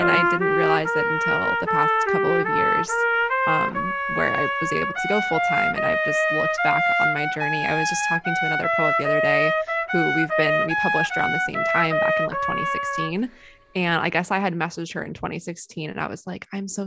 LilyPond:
\new Staff \with { instrumentName = "trumpet" } { \time 4/4 \tempo 4 = 146 f'4 g'4 ais'2 | a'4 g'4 a'4 ais'4 | c''4 cis''2. | fis''4 f''4 dis''2 |
f''4. fis''8 gis''2 | fis''4 e''4 dis''4. e''8 | fis''4 dis''4 gis''4 fis''4 | e''4 dis''4 cis''2 | }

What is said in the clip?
And I didn't realize that until the past couple of years um, where I was able to go full time. And I've just looked back on my journey. I was just talking to another poet the other day who we've been, we published around the same time back in like 2016. And I guess I had messaged her in 2016 and I was like, I'm so